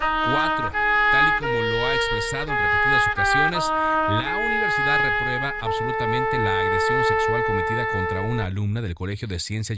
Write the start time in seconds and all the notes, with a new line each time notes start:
0.00 D#4
0.73 G#4
1.41 A#4
2.47 G#4
3.16 G4
3.52 D#4
4.24 G#4
5.64 A4